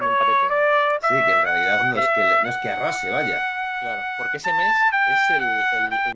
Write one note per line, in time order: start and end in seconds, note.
0.00 0.49 C#5
0.49 0.98 D5
1.02 1.45 E5
1.45 1.94 F#5
1.95 2.44 E5
2.44 4.41 F#5
4.43 4.91 A5
4.91 5.40 G5
5.40 5.89 F#5
5.90 6.13 G5